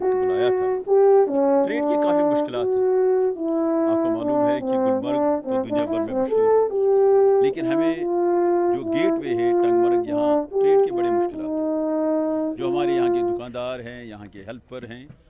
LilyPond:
\new Staff \with { instrumentName = "horn" } { \time 4/4 \tempo 4 = 143 fis'2 g'4 cis'4 | d'2 fis'2 | e'2 d'4 c'4 | d'4 c'8 d'8 e'8 c'8 a'4 |
g'2 e'4 f'4~ | f'4 e'4 f'2 | d'4 g'4 f'4 dis'4~ | dis'2 f'2 | }